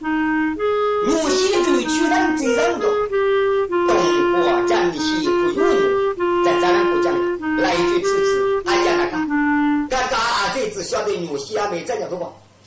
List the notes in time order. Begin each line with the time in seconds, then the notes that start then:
0.00 D#4
0.56 G#4
1.24 F#4
1.51 F4
1.82 D#4
2.42 A#4
2.77 G#4
3.09 G4
3.68 F4
4.93 D#4
5.22 F4
5.54 G4
6.16 F4
7.38 D#4
7.70 F4
8.00 G4
8.64 F4
9.10 D#4
9.26 D4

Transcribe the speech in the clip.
牛西都居然这样多，东华江西可有牛，在咱们国家来一句支持，俺讲那个，刚刚啊这只晓得牛西还没这样多吧？